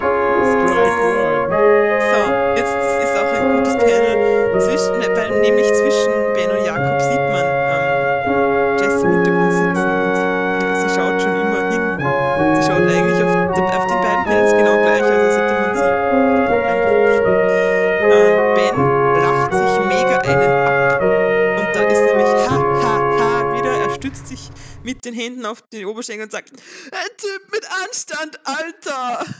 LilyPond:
<<
  \new Staff \with { instrumentName = "trumpet" } { \time 4/4 \tempo 4 = 80 cis''2 dis''4 f''4~ | f''2 dis''2~ | dis''4 f''2. | gis''4 fis''2. |
gis''2 ais''4 gis''4 | fis''4 f''2 dis''4~ | dis''4 cis''4 fis''4 f''4 | dis''2 cis''2 | }
  \new Staff \with { instrumentName = "horn" } { \time 4/4 gis'4 ais'8 cis''4 c''8 cis''4~ | cis''2. c''4~ | c''4 cis''2 gis'4~ | gis'4 ais'2. |
cis''2. c''4~ | c''4 cis''2. | c''4 gis'4 ais'8 c''8 cis''4~ | cis''8 ais'8 c''4 gis'2 | }
  \new Staff \with { instrumentName = "trombone" } { \time 4/4 f'2 gis'2~ | gis'4 ais'2 gis'4~ | gis'2. cis'4~ | cis'1 |
f'8 fis'8 gis'4 fis'8 f'8 dis'4 | gis'2 ais'2 | gis'8 fis'8 f'4 fis'4 gis'4 | ais'4 gis'8 fis'8 f'2 | }
  \new Staff \with { instrumentName = "tuba" } { \time 4/4 cis'8 c'8 ais4 gis4 cis'4~ | cis'8 c'8 ais8 gis8 fis4 gis4~ | gis4 cis2 cis'4 | f4 fis2. |
cis8 dis8 f4 fis4 gis4~ | gis4 cis'8 c'8 ais8 gis8 fis4 | gis4 cis4 fis4 cis4 | fis4 gis4 cis2 | }
>>